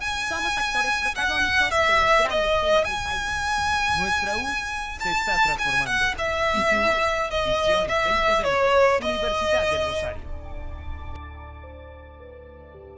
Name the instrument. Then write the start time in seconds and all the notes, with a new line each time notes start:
violin
0.00 G#5
1.15 F#5
1.70 E5
2.30 D#5
2.84 G#5
4.99 A5
5.58 G#5
5.85 F#5
6.18 E5
7.30 D#5
7.88 E5
8.43 C#5
9.01 D#5